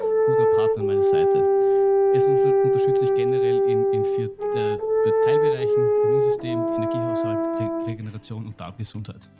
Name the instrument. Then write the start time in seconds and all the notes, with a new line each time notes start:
horn
0.00 A4
0.79 G4
4.38 G#4
4.79 A4
5.57 G#4
6.38 E4